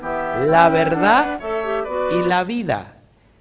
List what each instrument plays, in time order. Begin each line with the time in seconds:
0.00 bassoon E3, clarinet B3, oboe G4, flute E5
0.46 clarinet A3, bassoon C#4, oboe E4, flute G5
0.61 clarinet E4
0.92 bassoon D4, clarinet D4, oboe A4, flute F#5
1.12 oboe B4
1.39 bassoon A3, clarinet A4, oboe C#5, flute E5
1.64 clarinet G4
1.83 bassoon B3, clarinet F#4, oboe B4, flute D5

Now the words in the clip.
la verdad y la vida?